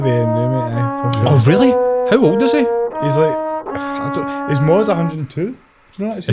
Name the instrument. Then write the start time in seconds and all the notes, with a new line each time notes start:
trombone
0.00 D#4
0.71 C#4
1.43 B3
2.17 A#3
2.91 D#4
3.70 C#4